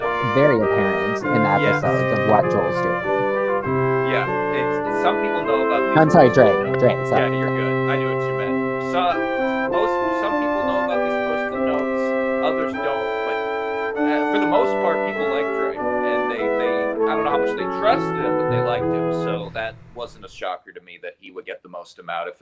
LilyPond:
<<
  \new Staff \with { instrumentName = "trumpet" } { \time 4/4 \tempo 4 = 99 d''4 dis''4 f''4 dis''4 | d''2 c''2 | b'4 c''4 d''4 e''4~ | e''2. g''4 |
a''2 g''4 e''4~ | e''4 g''2 fis''4 | e''2 d''4 e''8 d''8 | cis''8 b'8 a'2 gis'4 | }
  \new Staff \with { instrumentName = "horn" } { \time 4/4 ais'2 c''8 b'8 c''4~ | c''4 b'4 g'4 a'4 | e'2 a'8 g'4.~ | g'2. c''4~ |
c''4 d''2 c''4~ | c''4 a'2. | b'4 a'8 g'8 fis'4 e'4~ | e'4 fis'2 e'4 | }
  \new Staff \with { instrumentName = "trombone" } { \time 4/4 f'4 g'4 f'4 g'4 | gis'8 f'8 d'8 g'16 f'16 e'4 d'4~ | d'4 c'4. b8 c'4~ | c'2. g'8 e'8 |
f'2 g'2~ | g'4 e'2 d'4~ | d'4 cis'4 d'4 b4 | a8 b8 cis'4 b2 | }
  \new Staff \with { instrumentName = "tuba" } { \time 4/4 ais4 g4 d4 c4 | f4 g4 c4 fis4 | gis4 a8 g8 f8 g8 c4~ | c2 c'4 e'8 c'8 |
f'8 e'8 d'8 c'8 b4 c'4~ | c'4 cis'2 d'4 | g4 a4 b4 gis4 | a8 gis8 fis8 e8 dis8 b,8 e4 | }
>>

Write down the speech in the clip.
very apparent in the Yes. episodes of what Joel's doing. Yeah, it's, it's some people know about these. I'm sorry, posted Dre. notes. Dre, sorry. Yeah, you're good. I knew what you meant. So most some people know about these post-it notes, others don't. But uh, for the most part, people like Dre, and they they I don't know how much they trusted him, but they liked him. So that wasn't a shocker to me that he would get the most amount if